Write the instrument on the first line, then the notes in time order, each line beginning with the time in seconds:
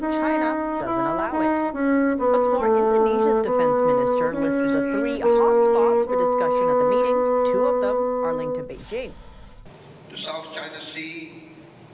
bassoon
0.00 D#4
0.85 E4
1.31 D#4
1.73 C#4
2.18 B3
2.59 A3
3.45 B3
4.31 C#4
5.21 A#3
6.06 B3